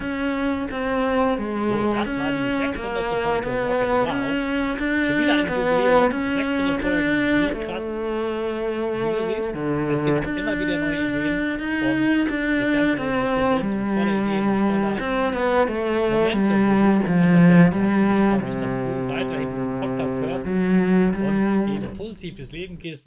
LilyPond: \new Staff \with { instrumentName = "cello" } { \time 4/4 \tempo 4 = 88 cis'4 c'4 gis4 cis'4 | ais4 b4 cis'4 d'4 | b4 cis'4 d'4 a4~ | a2 d4 d'4~ |
d'4 dis'4 d'4 c'4 | g2 c'8 b8 a4 | g4 f4 g4 c4~ | c2 fis4 g4 | }